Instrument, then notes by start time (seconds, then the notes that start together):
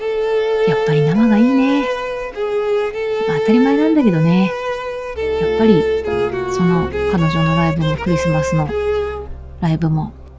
violin
0.00 A4
1.14 B4
2.34 G#4
2.93 A4
3.98 B4
5.15 A4
6.03 G#4
6.32 F#4
6.91 G#4
7.17 C#5
7.81 C5
7.97 A#4
8.06 C5
8.68 G#4